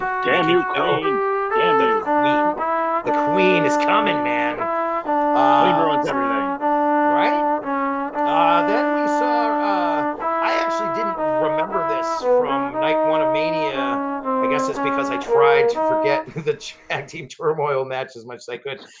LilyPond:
\new Staff \with { instrumentName = "trombone" } { \time 4/4 \tempo 4 = 118 fis'2 g'4 a'4 | d'4 e'4 d'2~ | d'4 e'4 d'2 | cis'4 d'2 cis'4 |
d'1 | e'2 dis'4 e'4 | b8 cis'8 dis'2 cis'4 | c'4 cis'4 ais4 dis'4 | }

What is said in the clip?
Damn you, queen. Damn that you. The queen. The queen is coming, man. Queen Uh, ruins everything. right? Uh, then we saw uh, I actually didn't remember this from night one of Mania. I guess it's because I tried to forget the tag team turmoil match as much as I could.